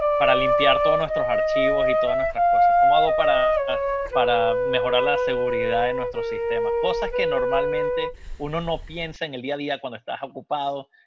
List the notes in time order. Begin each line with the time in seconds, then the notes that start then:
0.00 D5
1.06 D#5
2.06 E5
2.35 F5
3.06 D#5
3.56 C#5
4.11 B4
6.13 A#4
7.11 B4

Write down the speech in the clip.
para limpiar todos nuestros archivos y todas nuestras cosas? ¿Cómo hago para, para mejorar la seguridad de nuestros sistemas? Cosas que normalmente uno no piensa en el día a día cuando estás ocupado.